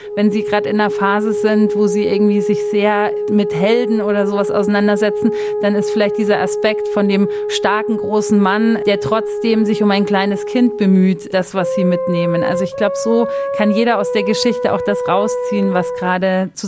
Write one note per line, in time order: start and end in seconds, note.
0.00 11.54 G#4
11.55 12.71 C5
12.71 13.86 C#5
13.86 16.17 B4